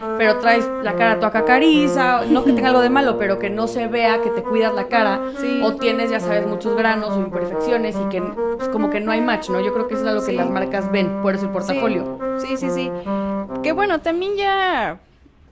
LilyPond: \new Staff \with { instrumentName = "bassoon" } { \time 4/4 \tempo 4 = 138 a8 b8 c'4 f4 dis4 | f4 ais,2.~ | ais,4~ ais,16 ais4 b4 c'8.~ | c'16 cis'4 c'4 f4 ais8 gis16~ |
gis16 g8 f8 dis4 g8 gis8 ais8 c'16~ | c'16 d'8 dis'4 b4 c'4 c16~ | c8. g2~ g16 c4 | c'4 f4 g4 c4 | }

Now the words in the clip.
pero traes la cara toda cacariza, no que tenga algo de malo, pero que no se vea que te cuidas la cara, Sí. o tienes, ya sabes, muchos granos o imperfecciones y que pues, como que no hay match, ¿no? Yo creo que eso es algo que las marcas ven, por eso el portafolio. Sí, sí, sí. Que bueno, también ya